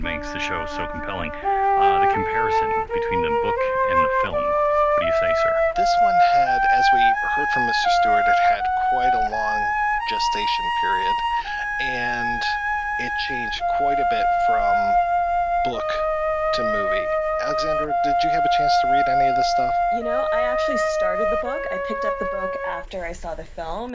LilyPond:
\new Staff \with { instrumentName = "flute" } { \time 4/4 \tempo 4 = 84 d'2 g'4 a'4 | ais'4 c''4 d''4 e''4 | f''4 g''4 gis''4 f''4 | fis''4 gis''4 ais''2 |
gis''2. f''4~ | f''2 dis''2~ | dis''4 f''2. | dis''2 cis''2 | }